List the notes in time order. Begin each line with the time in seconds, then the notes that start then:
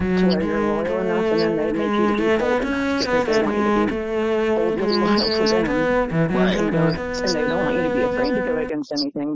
0.00 F#3
0.41 G#3
0.88 A3
1.75 G#3
2.18 A3
2.40 B3
2.62 C#4
3.05 B3
3.25 A3
3.44 G#3
3.90 A3
4.80 G#3
5.22 A3
5.66 B3
6.11 E3
6.29 F#3
6.52 G#3
6.72 E3
6.96 B3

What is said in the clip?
to where you're loyal enough, and then they make you to be bold enough because they want you to be boldly loyal to them. Right. And go, and they don't want you to be afraid to go against anything.